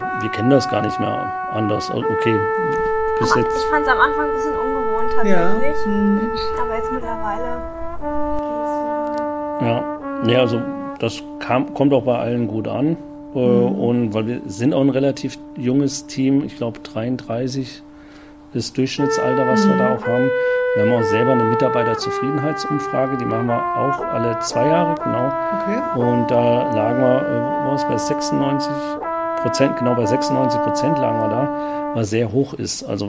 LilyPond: \new Staff \with { instrumentName = "trombone" } { \time 4/4 \tempo 4 = 60 fis'2 a'2~ | a'2. e'4 | d'2 cis'4 d'4~ | d'1~ |
d'2. a'4 | b'4 a'4 g'4. f'8 | e'8 d'8 e'4 d'2~ | d'4 e'4 d'2 | }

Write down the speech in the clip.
wir kennen das gar nicht mehr anders. Also, okay, bis jetzt. Ich fand es am Anfang ein bisschen ungewohnt tatsächlich. Ja. Hm. Aber jetzt mittlerweile ja, nee, also das kam, kommt auch bei allen gut an. Äh, mhm. Und weil wir sind auch ein relativ junges Team, ich glaube 33 ist Durchschnittsalter, was mhm. wir da auch haben. Wir haben auch selber eine Mitarbeiterzufriedenheitsumfrage, die machen wir auch alle zwei Jahre, genau. Okay. Und da lagen wir, äh, wo war es, bei 96 Prozent, genau bei 96 Prozent lagen wir da, was sehr hoch ist. Also